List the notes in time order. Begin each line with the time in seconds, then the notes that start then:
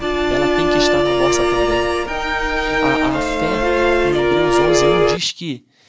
0.00 D4 F4 D5 A5
1.04 A#3 A#5
2.04 D#4 A#4 G5
3.11 A3 C5 F5
3.62 F4
4.12 A#3 A#4 D5
4.67 G#4